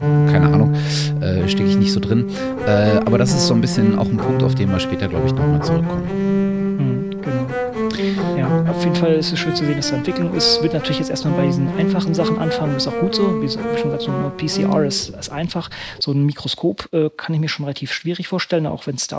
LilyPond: \new Staff \with { instrumentName = "double bass" } { \time 4/4 \tempo 4 = 128 d2. g4~ | g4 c'8 b8 a8 g8 f4 | g4 c4 c'4 c8 d8 | e8 f8 g2~ g8 c'8 |
b8 a8 g8 f8 e8 f4. | f'8 e'8 d'8 c'8 ais4 c'4 | f4 g4 a8 b8 c'8 ais8 | a4 ais4 fis4 g4 | }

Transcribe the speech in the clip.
keine Ahnung, äh, stecke ich nicht so drin. Äh, aber das ist so ein bisschen auch ein Punkt, auf den wir später, glaube ich, nochmal zurückkommen. Mhm, genau. Ja, auf jeden Fall ist es schön zu sehen, dass da Entwicklung ist. Wird natürlich jetzt erstmal bei diesen einfachen Sachen anfangen. Das ist auch gut so. Wie schon gesagt, so eine PCR ist, ist einfach. So ein Mikroskop äh, kann ich mir schon relativ schwierig vorstellen, auch wenn es da